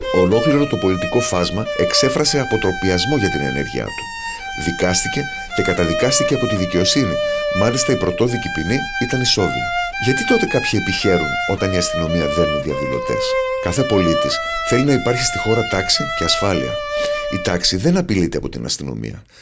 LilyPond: \new Staff \with { instrumentName = "violin" } { \time 4/4 \tempo 4 = 109 c''8 d''8 dis''2 d''4 | g''2. ais''4 | g''2 f''8 dis''8 d''8 dis''8 | d''2. g''4~ |
g''4 f''4 g''4 gis''8 g''8 | f''4 dis''4 d''4 c''4~ | c''4 d''4 e''4 f''4~ | f''4 e''4 d''2 | }